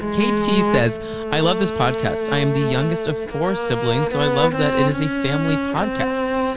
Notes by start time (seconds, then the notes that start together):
0.00 G#3
0.81 A3
3.28 A#3
4.11 B3
4.52 C4
4.92 C#4
5.78 C4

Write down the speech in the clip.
KT says, I love this podcast. I am the youngest of four siblings, so I love that it is a family podcast.